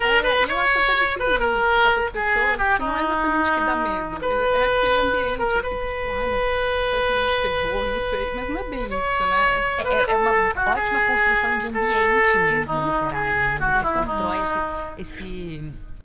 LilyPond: \new Staff \with { instrumentName = "oboe" } { \time 4/4 \tempo 4 = 128 ais'8 b'8 cis''4. b'8 ais'4~ | ais'8 gis'4 g'8 dis'2~ | dis'4 b'2~ b'8 ais'8 | b'1~ |
b'2. cis''4~ | cis''4 b'8 a'4 fis'8 gis'4~ | gis'4 a'2 dis'4 | gis'4 fis'8 e'8 dis'2 | }